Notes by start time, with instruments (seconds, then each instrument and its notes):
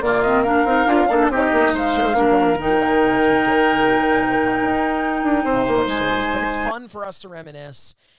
0.00 bassoon A#3, clarinet A#3, oboe F4, flute D5
0.22 clarinet C4, flute D#5
0.43 clarinet D4, oboe A#4, flute F5
0.64 bassoon C4, clarinet D#4
0.86 bassoon D4, clarinet F4
1.09 bassoon A#3, clarinet D4, oboe A4
1.29 bassoon C4, clarinet D#4, oboe G4, flute D#5
1.51 bassoon A#3
1.72 bassoon G#3, oboe C5, flute F5
2.13 bassoon A#3, clarinet D4, oboe A#4
2.58 bassoon D#3, clarinet D#4, flute G5
4.60 bassoon D#4
5.22 bassoon D4
5.44 bassoon C4, oboe C5
5.67 bassoon A#3
5.86 bassoon G#3, flute G#5